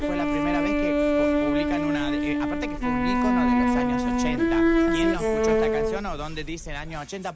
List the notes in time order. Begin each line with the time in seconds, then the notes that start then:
0.00 D4
2.80 B3
4.38 E4
5.18 A3